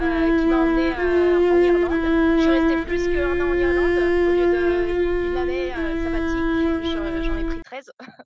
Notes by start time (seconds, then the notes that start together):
0.00 E4
0.96 F4
1.89 E4
2.87 F4
5.74 E4